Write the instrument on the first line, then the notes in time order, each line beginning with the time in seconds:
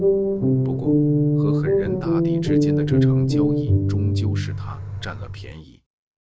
tuba
0.00 G3
0.41 C3
0.83 D3
1.64 G3
1.85 F#3
2.04 E3
2.46 D3
2.90 C3
3.30 D3
3.66 G2